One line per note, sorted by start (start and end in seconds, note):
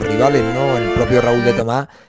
0.00 0.27 D4
0.00 0.29 D4
0.00 0.53 A4
0.00 1.08 F5
0.30 0.55 C4
0.30 0.57 E4
0.55 0.80 A#3
0.55 1.09 F4
0.55 1.62 D5
0.80 1.06 A3
1.08 1.36 A#3
1.08 1.62 A#4
1.08 1.61 G5
1.36 1.62 G3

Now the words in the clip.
rivales, ¿no? El propio Raúl de Tomás